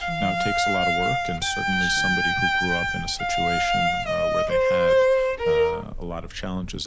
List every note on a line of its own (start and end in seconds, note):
0.00 1.40 F5
1.40 3.15 G5
3.18 4.05 F5
4.05 4.49 D#5
4.49 5.36 C5
5.38 5.81 A#4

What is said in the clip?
Now, it takes a lot of work, and certainly somebody who grew up in a situation uh, where they had uh, a lot of challenges